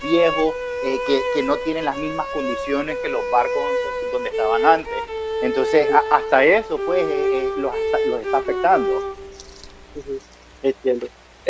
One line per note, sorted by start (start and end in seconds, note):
0.00 0.45 C#5
0.45 1.90 B4
1.92 2.86 C#5
2.86 4.31 B4
4.31 4.79 A4
4.84 5.07 A#4
5.07 6.75 A4
6.75 7.71 G4
7.71 8.19 A4
8.23 8.45 G4
8.45 8.69 F#4
8.69 9.17 G4